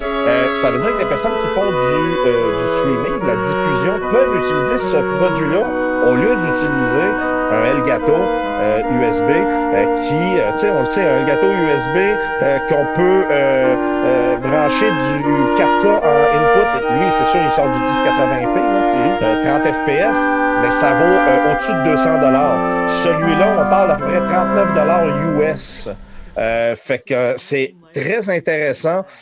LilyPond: <<
  \new Staff \with { instrumentName = "flute" } { \time 4/4 \tempo 4 = 75 e''2 dis''8 cis''4.~ | cis''4 dis''4 cis''4 b'4~ | b'4 dis''4 f''2~ | f''4 g''2.~ |
g''2 gis''4 ais''4 | f''4 g''4 gis''4 f''4 | g''2 f''4 e''4 | d''2 c''2 | }
  \new Staff \with { instrumentName = "oboe" } { \time 4/4 cis''4 b'2. | ais'4 b'4 ais'4 fis'4~ | fis'2 b'4 ais'4~ | ais'1~ |
ais'2 c''4 ais'4 | d''4 dis''4 c''4 ais'4~ | ais'4 g'2. | a'4 g'8 f'8 e'2 | }
  \new Staff \with { instrumentName = "clarinet" } { \time 4/4 gis'2 fis'4 gis'4 | fis'2~ fis'8 e'8 dis'4~ | dis'2. d'4~ | d'4 dis'2.~ |
dis'4 f'4 dis'4 f'4 | ais'2 dis'4 f'4 | dis'4 d'2 c'4~ | c'4 b4 g2 | }
  \new Staff \with { instrumentName = "bassoon" } { \time 4/4 cis'4 gis8 a8 b4 e4 | fis4 b,4 fis4 b,4~ | b,4 b4 ais8 gis8 ais4~ | ais4 dis2. |
dis'4 d'4 c'4 d'4 | ais4 dis'4 c'4 d'4 | dis'4 b2 c'4 | f4 g4 c2 | }
>>